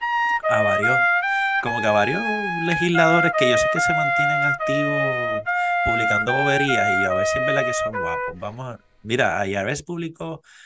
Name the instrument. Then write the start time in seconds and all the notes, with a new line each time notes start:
trumpet
0.00 A#5
0.42 D#5
0.82 F5
1.22 G5
1.65 G#5
2.93 F5
3.33 D#5
3.75 F5
4.59 D#5
5.45 F5
6.27 G5
6.67 F5
7.09 D#5
7.93 B4